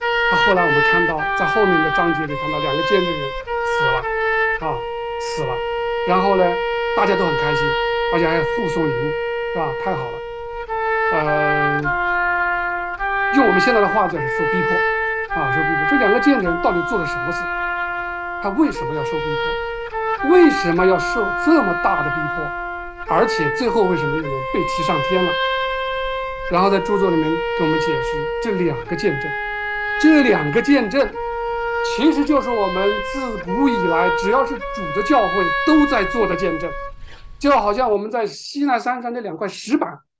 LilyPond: \new Staff \with { instrumentName = "oboe" } { \time 4/4 \tempo 4 = 52 ais'8 a'8 g'4 c''4 ais'8 a'8 | ais'1~ | ais'4~ ais'16 a'8 g'8 f'4 g'8.~ | g'16 a'4 g'4 f'4.~ f'16~ |
f'16 ais'4 a'16 g'8 f'2 | a'8 ais'8 c''2 ais'4~ | ais'4 gis'2 ais'4 | c''4 ais'4 cis''2 | }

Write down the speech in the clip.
他后来我们看到，在后面的章节里看到两个见证人死了，啊，死了。然后呢，大家都很开心，而且还互送礼物，是吧？太好了。呃，用我们现在的话就是受逼迫，啊，受逼迫。这两个见证人到底做了什么事？他为什么要受逼迫？为什么要受这么大的逼迫，而且最后为什么又能被提上天了？然后在著作里面给我们解释这两个见证，这两个见证其实就是我们自古以来只要是主的教会都在做的见证，就好像我们在西奈山上那两块石板，